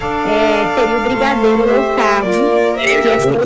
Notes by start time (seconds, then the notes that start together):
0.00 D4 A4 D5 F5
1.12 A3 C5
1.66 G4 E5
2.21 A#3 F4 A#4 D5
2.76 G4 E5